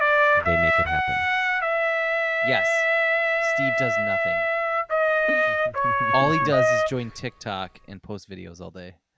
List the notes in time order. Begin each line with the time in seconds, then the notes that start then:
0.00 D5
0.44 E5
0.85 F#5
1.61 E5
4.89 D#5
5.74 C#5
6.50 D#5